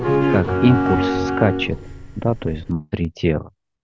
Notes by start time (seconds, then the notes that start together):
0.00 C#3 G#3 F4 G#4
0.22 C#4
0.30 B3
0.42 F#2 A#3 C#4 F#4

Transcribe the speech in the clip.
как импульс скачет, да, то есть внутри тела,